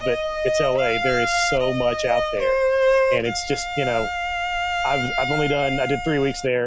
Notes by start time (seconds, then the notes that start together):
0.00 D#5
0.77 F5
1.60 D#5
2.39 C5
3.25 F5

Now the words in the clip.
but it's LA. There is so much out there. And it's just, you know, I've I've only done I did three weeks there